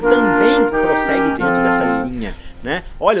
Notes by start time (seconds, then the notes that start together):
0.00 A#3 D4 F4 A#4
0.70 D#3 D#4 G4
1.03 C#4
1.39 F3 C4 F4 A4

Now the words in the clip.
também prossegue dentro dessa linha, né? Olha,